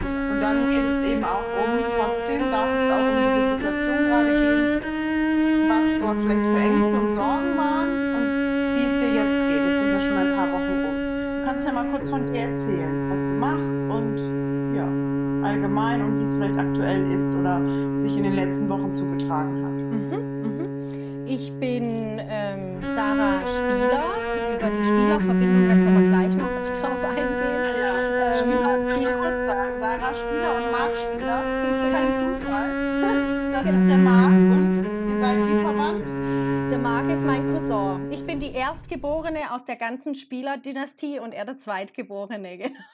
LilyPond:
\new Staff \with { instrumentName = "cello" } { \time 4/4 \tempo 4 = 50 cis'4 ais4 c'4 d'4 | dis'4 gis4 cis'2~ | cis'2 cis2~ | cis1~ |
cis2. cis'8 b8 | ais8 gis8 fis4 b2~ | b4 ais4 c'4 cis'4 | fis4 gis4 cis2 | }